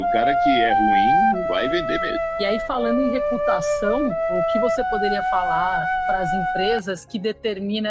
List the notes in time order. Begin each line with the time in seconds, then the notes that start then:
0.00 F5
0.68 G5
1.33 E5
2.76 D5
4.08 E5
4.76 F#5